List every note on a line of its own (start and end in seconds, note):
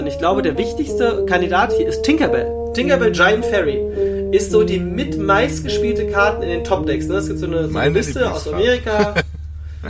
0.00 0.28 C#4
0.30 0.55 C4
0.55 0.83 A#3
0.87 1.14 G#3
1.14 1.66 G3
1.66 2.22 A3
2.25 2.80 A#3
2.80 3.36 F3
3.40 3.65 A#3
3.65 3.93 G#3
3.95 4.49 G3
4.49 5.04 F3
5.04 5.60 D#3
5.66 6.17 G#3
6.17 6.73 A#3
6.76 7.88 D#3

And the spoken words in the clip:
Und ich glaube, der wichtigste Kandidat hier ist Tinkerbell. Tinkerbell Giant Fairy ist so die mit meistgespielte Karten in den Top-Decks. Ne? Es gibt so eine, so eine Liste aus Amerika.